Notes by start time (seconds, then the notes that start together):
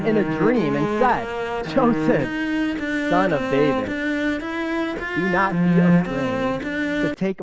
0.00 D#3
0.55 G#3
1.09 A#3
1.65 D#3
2.21 D#4
2.78 D4
3.30 C4
3.87 D4
4.40 E4
4.99 F4
5.51 F3
6.05 C4
6.63 D4